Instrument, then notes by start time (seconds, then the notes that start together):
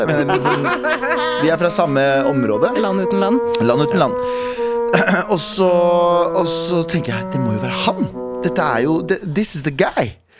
bassoon
0.00 B2
0.98 B3
1.48 G#3
2.02 C#4
2.51 B3
3.00 A#3
4.04 B3
4.55 A#3
5.05 G#3
5.57 F#3
6.06 E3
7.09 F#3
8.11 B2